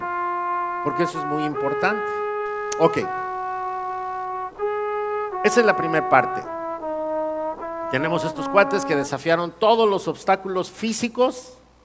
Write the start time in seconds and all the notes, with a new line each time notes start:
0.00 F4
1.14 F#4
1.54 G#4
3.00 F#4
4.58 G#4
5.31 F#4
6.43 E4
6.80 D#4
7.60 E4
7.97 D#4
8.34 C#4